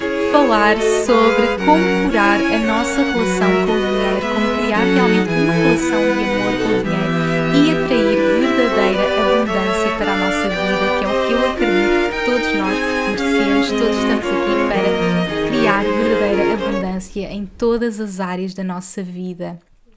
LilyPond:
<<
  \new Staff \with { instrumentName = "violin" } { \time 4/4 \tempo 4 = 114 cis''4. dis''8 f''4 fis''4 | gis''4 fis''4. e''8 dis''4 | e''4 fis''4 gis''4 fis''4~ | fis''4 e''2 b'4 |
e''4 d''4 e''4 f''4 | g''4 dis''4 f''4 g''4 | gis''4 f''4 dis''4 cis''4 | dis''4. cis''8 c''4 ais'8 c''16 cis''16 | }
  \new Staff \with { instrumentName = "violin" } { \time 4/4 gis'4 a'4 b'4 ais'4 | cis''2 b'8 ais'8 b'4~ | b'4 a'4 gis'8 a'8 b'4~ | b'8 a'8 g'2.~ |
g'8 a'8 b'4 cis''4 d''4~ | d''4 c''4 ais'2 | gis'2~ gis'8 fis'8 f'4 | ais'4 gis'8 g'8 gis'2 | }
  \new Staff \with { instrumentName = "viola" } { \time 4/4 e'4. fis'8 gis'4 cis'4 | e'4 cis'4 fis'2 | b4 cis'8 dis'8 e'2 | dis'4 b2 e'4~ |
e'8 fis'8 g'4 a'2 | g'2 f'4 dis'4~ | dis'4 cis'4 c'4 cis'8 c'8 | ais4 dis'2 f'8 cis'8 | }
  \new Staff \with { instrumentName = "cello" } { \time 4/4 cis'8 b8 a4 gis4 fis4 | cis'4 ais4 fis4 b8 a8 | gis4 fis4 e4 b4 | b,4 e2 e'8 d'8 |
c'4 b4 a4 d'4 | b4 c'4 d'4 dis'4 | c'4 cis'4 gis4 ais8 gis8 | fis8 f8 dis4 gis8 ais8 cis'8 ais8 | }
>>